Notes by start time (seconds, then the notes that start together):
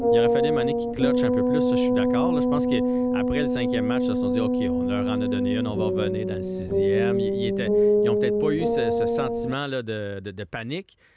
0.00 A#3
1.00 B3
5.73 F#3
6.70 G3
7.63 G#3
8.61 A#3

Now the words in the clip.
Il aurait fallu une qui clutch un peu plus. Ça, je suis d'accord. Je pense qu'après le cinquième match, ils se sont dit OK, on leur en a donné une, on va revenir dans le sixième. Ils, ils étaient, ils ont peut-être pas eu ce, sentiment là, de, panique.